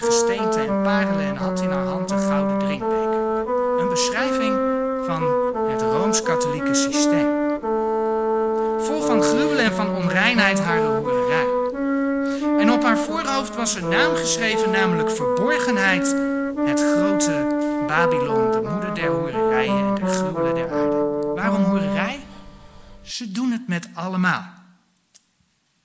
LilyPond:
\new Staff \with { instrumentName = "bassoon" } { \time 4/4 \tempo 4 = 87 ais8 a8 g4 fis4 g4 | a4 b4 c'4. b8 | a4 b8 cis'8 d'4 a4~ | a4 d4 fis4 g8 a8 |
b4 cis'4 d'4 gis4 | e4 a4 b4 cis'4 | d'2 b8 a8 gis8 e8 | a8 g8 fis8 e8 d4 g4 | }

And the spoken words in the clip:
gesteente en parelen en had in haar hand de gouden drinkbeker. Een beschrijving van het rooms-katholieke systeem. Vol van gruwelen en van onreinheid haar hoererij. En op haar voorhoofd was een naam geschreven, namelijk verborgenheid, het grote Babylon, de moeder der hoererijen en der gruwelen der aarde. Waarom hoererij? Ze doen het met allemaal.